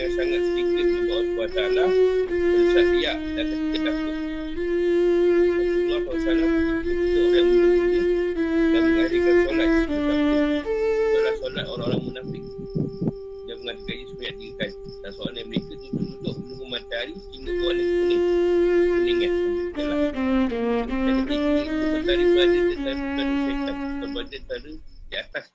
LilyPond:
\new Staff \with { instrumentName = "viola" } { \time 4/4 \tempo 4 = 79 f'2 fis'4 f'4 | dis'2 f'2 | e'4 f'2 e'4 | f'8 e'8 d'4 a'4 g'4~ |
g'1~ | g'2. f'4~ | f'2 d'8 c'8 ais8 c'8 | d'8 dis'8 f'4 cis'2 | }